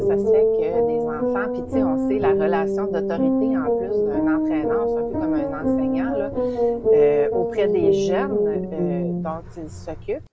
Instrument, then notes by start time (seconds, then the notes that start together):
tuba
0.00 G3
0.24 A3
0.71 A#3
1.19 B3
1.71 C4
2.21 G3
3.16 C4
3.64 A#3
3.88 G#3
4.13 D#4
4.63 A#3
5.13 D#4
5.36 C#4
5.63 C4
6.08 C#4
6.34 B3
6.55 A#3
6.83 A3
7.31 A#3
7.54 G#3
7.81 G3
8.29 G#3
8.53 F#3
8.76 F3